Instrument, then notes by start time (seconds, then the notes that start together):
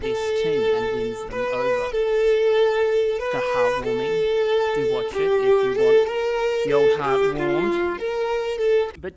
violin
0.01 A4
1.31 B4
1.91 A4
3.19 B4
3.84 A4
5.13 G4
5.75 A4
6.06 A#4
6.68 A4
7.04 G4
7.38 F4
7.98 A#4
8.58 A4